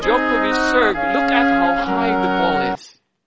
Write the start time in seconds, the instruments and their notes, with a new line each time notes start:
0.00 bassoon C4, clarinet D#4, oboe G#4, flute D#5
0.49 oboe F#4
0.93 bassoon C#4, clarinet C#4, oboe G#4, flute F5
1.84 bassoon F#3, oboe A#4, flute F#5